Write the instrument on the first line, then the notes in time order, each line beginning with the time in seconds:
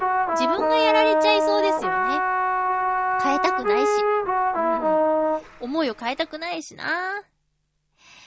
trombone
0.00 F#4
0.27 E4
0.60 D#4
1.82 F#4
3.64 G#4
4.25 F#4
4.54 E4
4.81 D#4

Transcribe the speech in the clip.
自分がやられちゃいそうですよね。変えたくないし。うん。思いを変えたくないしな。